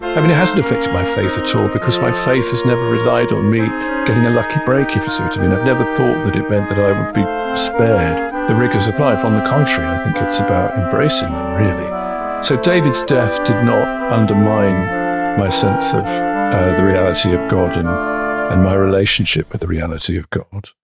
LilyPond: <<
  \new Staff \with { instrumentName = "flute" } { \time 4/4 \tempo 4 = 101 f''2 dis''2 | cis''2 c''4 ais'4~ | ais'2. dis''4 | f''2 g''4 e''4~ |
e''4 f''4 e''4 d''4~ | d''4 c''4 d''4 e''4~ | e''4 f''4 g''4 f''4 | e''2 d''2 | }
  \new Staff \with { instrumentName = "oboe" } { \time 4/4 c''4 ais'2 a'4 | ais'2 gis'2 | g'8 f'8 g'2 gis'4 | c''4 ais'8 gis'8 g'2~ |
g'2. a'4 | e'4. a'8 g'2 | a'2 ais'4 a'4~ | a'4. g'8 f'2 | }
  \new Staff \with { instrumentName = "clarinet" } { \time 4/4 f'8 dis'8 cis'4 dis'4 f'4~ | f'2 dis'2~ | dis'1~ | dis'8 c'8 cis'4 d'4 c'4~ |
c'4 d'4 c'2 | b4 a8 f'8 e'8 d'8 c'4~ | c'4 d'4 cis'4 d'4~ | d'4 cis'4 a2 | }
  \new Staff \with { instrumentName = "bassoon" } { \time 4/4 a4 ais4 c'4 f4 | ais2 c'8 cis'8 dis'4~ | dis'4 dis2 gis4 | a4 ais4 b4 c'4~ |
c'4 b4 c'4 fis4~ | fis8 gis8 a4 b4 c'8 b8 | a8 g8 f4 e4 f8 g8 | a4 a,4 d2 | }
>>